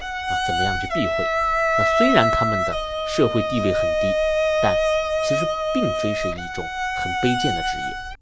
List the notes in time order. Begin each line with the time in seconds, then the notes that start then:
0.00 F#5
0.90 E5
2.71 D#5
6.36 F#5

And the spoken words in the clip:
啊怎么样去避讳。那虽然他们的社会地位很低，但其实并非是一种很卑贱的职业。